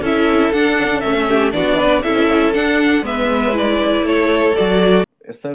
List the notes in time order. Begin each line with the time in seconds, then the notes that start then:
0.00 C#4 E4 A4 E5
0.52 D4 F#5
1.00 A3 C#4 E5
1.28 G4
1.51 B3 D4 F#4 D5
1.76 B4
2.02 C#4 E4 A4 E5
2.53 D4 F#5
3.01 G#3 B3 B4 E5
3.52 E4 D5
4.02 A3 A4 C#5
4.55 F#3 F#4 D5